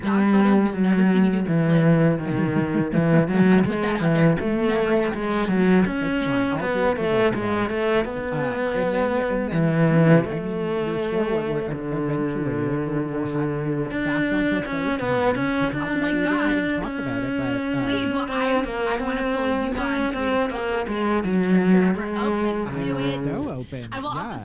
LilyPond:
\new Staff \with { instrumentName = "cello" } { \time 4/4 \tempo 4 = 82 g4 fis4 e4 dis4 | e8 fis8 gis8 e8 a4 gis8 fis8 | cis'4 b8 a8 gis8 a8 b4~ | b4 e4 a2 |
d2. d'4 | cis'8 b8 cis'8 d'4. cis'4~ | cis'4 c'8 ais8 c'4 cis'8 c'8 | ais8 gis8 fis4 gis4 cis4 | }